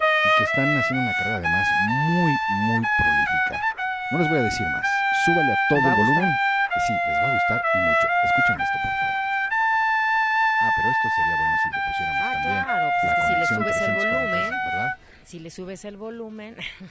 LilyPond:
\new Staff \with { instrumentName = "trumpet" } { \time 4/4 \tempo 4 = 128 dis''4 e''4 fis''4 gis''4 | a''2 gis''4 fis''8 gis''16 a''16 | fis''2~ fis''16 g''4.~ g''16~ | g''16 a''4 g''4 f''4.~ f''16~ |
f''16 e''4 f''4 g''4.~ g''16~ | g''16 a''2.~ a''8.~ | a''4 g''2 f''4~ | f''4 e''2 fis''4 | }